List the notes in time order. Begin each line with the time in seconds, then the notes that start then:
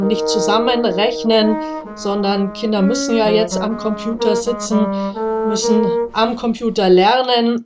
0.00 D#3
1.39 D#4
1.84 G#3
2.76 C#4
3.24 F3
3.50 F#3
3.68 G#3
4.18 A#3
4.45 G#3
4.69 G3
5.13 A3
5.61 A#3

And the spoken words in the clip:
nicht zusammenrechnen, sondern Kinder müssen ja jetzt am Computer sitzen, müssen am Computer lernen